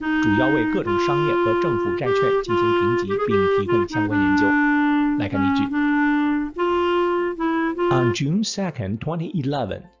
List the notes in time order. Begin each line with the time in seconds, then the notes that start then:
0.01 D#4
0.83 F4
2.02 G4
2.46 F4
3.07 G4
3.17 G#4
3.28 G4
3.65 F4
3.90 D#4
4.08 D4
5.29 C#4
5.69 D4
6.56 F4
7.36 E4
7.75 F4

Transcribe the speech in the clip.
主要为各种商业和政府债券进行评级，并提供相关研究。来看例句：On June 2nd, 2011,